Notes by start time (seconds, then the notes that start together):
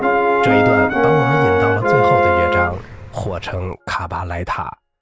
0.00 C#4 F4 G#4 F5
0.45 C4 D#4
0.89 A#3 C#4 A#4 F#5
1.80 G#3 F4 C5 F5